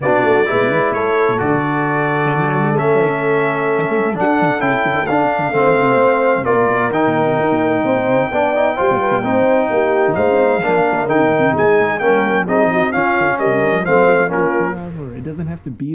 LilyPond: <<
  \new Staff \with { instrumentName = "trumpet" } { \time 4/4 \tempo 4 = 130 d''2 cis''4 d''4~ | d''2 e''2~ | e''4 fis''4 g''4 f''4~ | f''2 d''4 g''4~ |
g''1~ | g''2 f''2 | g''4 gis''4 g''4 dis''4 | f''4 dis''4 f''4 ais'4 | }
  \new Staff \with { instrumentName = "horn" } { \time 4/4 fis'4 b'4 a'2~ | a'1~ | a'1 | c''2 ais'2~ |
ais'4 c''4 d''4 c''8 b'8 | c''4 g'4 c''4 ais'4~ | ais'4 gis'4 ais'4 gis'8 fis'8 | f'4 ais'4 c''4 f'4 | }
  \new Staff \with { instrumentName = "trombone" } { \time 4/4 d'4 e'2 fis'4~ | fis'2 cis'2~ | cis'4 d'4 e'4 d'4 | c'2 f'4 dis'4~ |
dis'2 d'8 dis'8 f'4 | dis'2. d'4 | dis'2 cis'4 dis'4 | cis'2 c'4 cis'4 | }
  \new Staff \with { instrumentName = "tuba" } { \time 4/4 b8 a8 gis4 a4 d4~ | d2 a2~ | a4 d'4 cis'4 d'4 | a2 ais4 dis4 |
dis'4 c'4 b4 g4 | c'4 ais4 gis4 ais4 | dis4 gis4 ais4 c'4 | cis'4 g4 a4 ais4 | }
>>